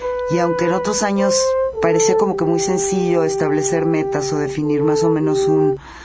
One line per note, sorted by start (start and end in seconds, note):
0.00 1.14 B4
1.15 1.73 C5
1.73 2.29 A4
2.29 4.60 G4
4.62 5.19 A4
5.19 5.76 G4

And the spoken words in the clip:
y aunque en otros años parecía como que muy sencillo establecer metas o definir más o menos un